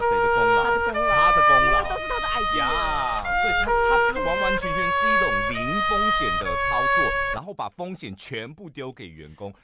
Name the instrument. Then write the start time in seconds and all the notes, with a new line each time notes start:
oboe
0.00 A#4
0.94 D5
1.83 D#5
3.23 F5
3.66 A#4
4.15 C5
4.61 C#5
5.53 D#5
6.44 C#5